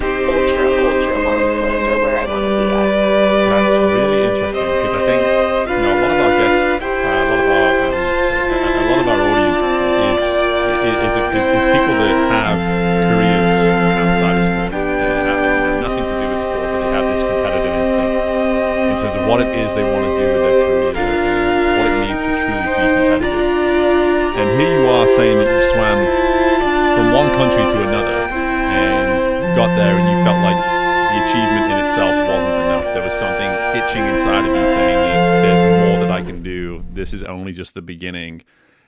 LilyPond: <<
  \new Staff \with { instrumentName = "violin" } { \time 4/4 \tempo 4 = 53 c''2 d''2 | dis''4 f''4 g''4 a''4~ | a''4 g''2 f''4~ | f''4 g''4 dis''2~ |
dis''2~ dis''8 f''4 g''8~ | g''8 ais''2 a''4.~ | a''8 g''4. a''2~ | a''4 g''4. f''4. | }
  \new Staff \with { instrumentName = "violin" } { \time 4/4 g'4 c''4 b'2 | c''4 b'4 c''2 | d''2 c''8 ais'8 a'4~ | a'4 g'2.~ |
g'4. c''4 ais'4. | c''8 d''4 c''2 d''8~ | d''4 c''2. | d''2 c''2 | }
  \new Staff \with { instrumentName = "viola" } { \time 4/4 dis'2 g'2~ | g'4 f'4 g'4 f'4~ | f'2 e'4 c'4~ | c'4 d'4 c'2~ |
c'4. g'4 f'4 dis'8~ | dis'8 f'4 g'4 f'4.~ | f'4 e'4 f'2~ | f'2 e'4 a'4 | }
  \new Staff \with { instrumentName = "cello" } { \time 4/4 c'4 gis4 g2 | c'4 d'4 e'4 f'8 e'8 | d'8 c'8 ais4 c'4 f4~ | f4 b4 c'2~ |
c'2~ c'8 d'4 dis'8~ | dis'8 d'4 e'4 f'8 e'8 d'8 | c'8 ais8 c'4 f4 f'8 e'8 | d'8 c'8 ais4 c'4 f4 | }
>>